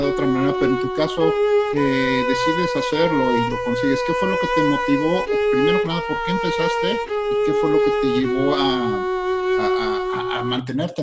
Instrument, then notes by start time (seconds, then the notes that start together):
violin
0.02 F#4
1.19 G#4
1.76 B4
2.92 A#4
3.50 B4
5.26 G#4
5.89 A#4
7.07 G#4
8.24 F#4